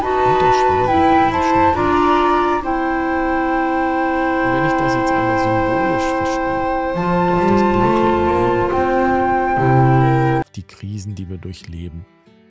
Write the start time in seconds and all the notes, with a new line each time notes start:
0.00 D#4 F#4 B4 A5
0.86 E4 G5
1.31 C5 A5
1.73 D4 F4 D5 A#5
2.60 C4 E4 C5 G5
6.94 F3 F4 A5
7.39 G3
7.83 A3
8.26 A#3
8.71 C4 G5
9.57 C3 E4
10.00 A#4